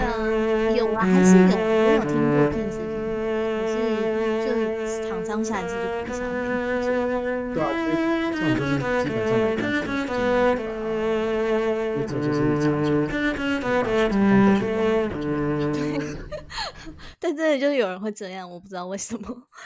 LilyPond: \new Staff \with { instrumentName = "cello" } { \time 4/4 \tempo 4 = 119 a2 fis4 a4 | d4 a2.~ | a2. ais4 | b2. e'4~ |
e'8 dis'8 cis'8 b8 a4 d'8 cis'8 | b4 a2. | d2 d'8 cis'8 b8 a8 | g4 a4 d2 | }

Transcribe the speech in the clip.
对啊，有啊，还是有。我有听过骗吃骗喝的，可是就厂商下一次就不会想要跟你合作了。对啊，其实这种就是基本上每个案子都尽量去把它弄好，因为只有就是长久的嘛。你把厂方得罪光了以后就没东西。对。但真的就是有人会这样，我不知道为什么。